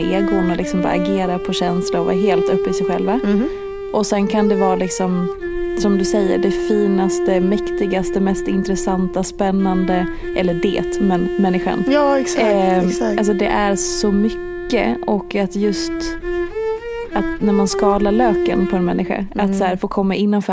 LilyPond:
\new Staff \with { instrumentName = "viola" } { \time 4/4 \tempo 4 = 100 e'4 d'4 g'2~ | g'2. a'4 | ais'8 g'8 f'2.~ | f'1 |
e'4 f'2.~ | f'1~ | f'2 e'4 f'8 a'8 | ais'8 e'8 a'8 g'8 f'2 | }